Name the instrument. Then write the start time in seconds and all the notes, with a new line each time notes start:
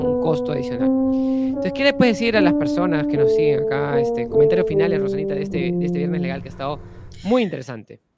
tuba
0.00 B3
0.78 C4
1.53 C#4
2.36 D4
3.14 A3
3.90 A#3
4.32 A3
4.70 G3
5.52 F3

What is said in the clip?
un costo adicional. Entonces, ¿qué le puedes decir a las personas que nos siguen acá? Este, comentarios finales, Rosanita, de este, de este viernes legal que ha estado muy interesante.